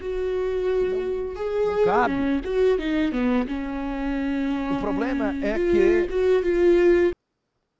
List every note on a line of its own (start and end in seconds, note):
0.00 1.35 F#4
1.35 2.05 G#4
2.05 2.40 C#4
2.44 2.78 F#4
2.78 3.12 D#4
3.12 3.47 B3
3.47 5.54 C#4
5.54 6.07 F4
6.10 6.43 F#4
6.43 7.13 F4